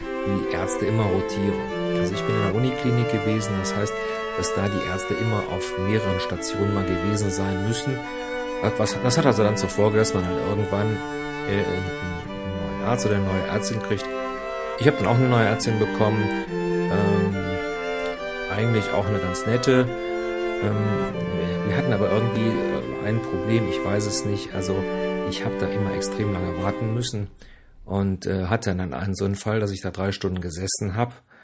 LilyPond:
<<
  \new Staff \with { instrumentName = "violin" } { \time 4/4 \tempo 4 = 71 c''2 d''8 e''8 f''4 | e''4. fis''4 d''4 e''8~ | e''8 fis''2 e''4.~ | e''8 fis''2 d''4.~ |
d''8 e''4 f''4 g''4 a''8~ | a''8 f''4 g''8 f''8 e''4 f''8~ | f''8 e''8 d''2 c''4~ | c''4 d''4 b'4 c''4 | }
  \new Staff \with { instrumentName = "violin" } { \time 4/4 g'4 a'4. cis''8 d''4~ | d''8 cis''2 b'4 a'8~ | a'4. b'2 a'8~ | a'2~ a'8 b'4.~ |
b'8 c''2 ais'4 a'8~ | a'8 d''2 c''4.~ | c''2 b'4 g'4~ | g'4 a'4 g'2 | }
  \new Staff \with { instrumentName = "viola" } { \time 4/4 e'2 f'8 g'8 a'4 | ais'8 a'4 fis'2 e'8~ | e'8 d'2. cis'8~ | cis'8 d'2. g'8~ |
g'4. c'4 d'8 e'8 f'8 | g'8 a'4 g'2 f'8~ | f'8 g'8 a'4 g'8 f'8 e'4~ | e'4 d'2 dis'4 | }
  \new Staff \with { instrumentName = "cello" } { \time 4/4 c'8 b8 a8 g8 f8 e8 d4 | g8 a4 ais4 b4 cis'8~ | cis'8 d'4 b4 g4 a8~ | a8 d2 g4.~ |
g8 c'8 ais8 a4 g4 f8~ | f8 d'8 c'8 b4 c'8 b8 a8~ | a8 g8 f4 g4 c4~ | c4 fis4 g4 c4 | }
>>